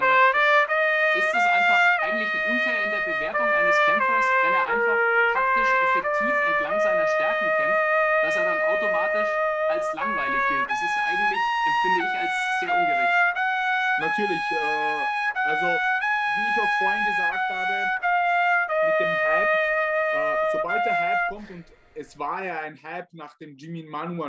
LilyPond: \new Staff \with { instrumentName = "trumpet" } { \time 4/4 \tempo 4 = 90 c''8 d''8 dis''4 f''4 dis''4~ | dis''4 d''4 c''4 ais'4 | c''4 d''4 dis''2~ | dis''2. cis''4 |
gis''4 ais''4 fis''4 f''4 | fis''4 gis''2 fis''4 | gis''2 fis''4 f''4 | dis''2. f''4 | }